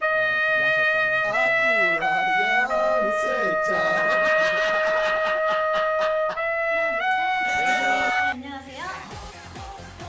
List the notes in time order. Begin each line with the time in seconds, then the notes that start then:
0.01 D#5
1.32 E5
2.00 F#5
2.69 D#5
6.35 E5
6.99 F#5